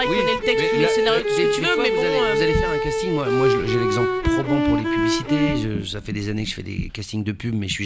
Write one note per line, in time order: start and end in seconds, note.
0.00 0.40 B4
0.41 1.21 A4
1.22 1.63 G#4
1.64 3.23 A4
3.23 3.63 G4
3.67 4.23 F#4
4.23 4.43 E4
4.45 4.83 D4
4.83 5.24 E4
5.26 5.66 D4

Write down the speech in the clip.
Il Oui, connaît le texte, tous les scénarios, tout ce que tu veux, fois, mais vous bon. allez, euh, vous allez faire un casting. Moi, moi j'ai l'exemple probant pour les publicités. Je, ça fait des années que je fais des castings de pub, mais je suis